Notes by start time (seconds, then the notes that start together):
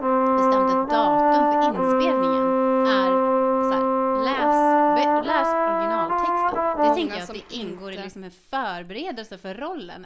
0.00 C4
0.87 D4
1.75 C4
4.37 D4
5.24 E4
6.08 F4
6.54 E4
6.76 D4